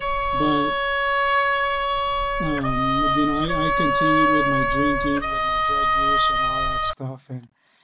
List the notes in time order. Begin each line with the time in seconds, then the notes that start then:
0.00 C#5
2.62 D#5
3.48 C#5
5.20 D#5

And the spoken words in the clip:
But um, you know, I, I continued with my drinking, with my drug use, and all that stuff, and